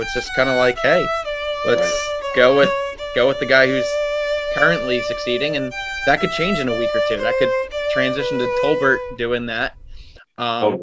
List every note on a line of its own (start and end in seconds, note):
0.00 0.25 G5
0.25 0.75 F#5
0.75 1.24 E5
1.24 2.21 D5
2.21 2.95 C#5
2.98 5.70 D5
5.70 6.17 G5
6.17 6.66 E5
6.67 7.17 D5
7.18 7.67 C5
7.71 8.18 D5
8.18 9.17 B4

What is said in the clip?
it's just kind of like, hey, let's right. go with go with the guy who's currently succeeding, and that could change in a week or two. That could transition to Tolbert doing that. Um.